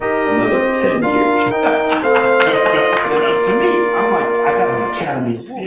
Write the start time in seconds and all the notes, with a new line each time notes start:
0.00 D#4 G4 A#4 D#5
0.25 D4
0.50 C4 C5
1.01 D4 F4 A#4 F5
1.50 D#4 G5
2.00 A3 C4 C5 F5
2.52 F4 D#5
3.02 A#3 A#4 D5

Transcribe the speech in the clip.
Another 10 years. To me, I'm like, I got an Academy Award.